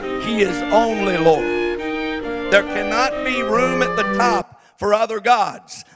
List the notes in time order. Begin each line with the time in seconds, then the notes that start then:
0.00 C4 D#4 G4 D#5
0.20 D#4 G#4
0.43 A#3 D4 A#4 F5
0.87 D#4 G5
1.33 D4 F4 G#5
1.77 D#4 G5
2.20 A#3 D4 F5
2.42 C5
2.66 B3 D5 G5
3.10 C4 D#4 D#5
3.29 G4 C5
3.53 F3 G#4 D5
3.98 G3 G4 B4
4.20 F4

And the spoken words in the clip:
He is only Lord. There cannot be room at the top for other gods.